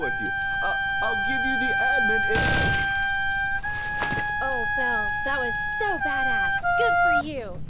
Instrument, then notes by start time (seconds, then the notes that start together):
clarinet
0.00 G5
3.62 G#5
5.99 G5
6.62 F5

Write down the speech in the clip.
with you. Uh, I'll give you the admin if. Oh, Belle, that was so badass. Good for you.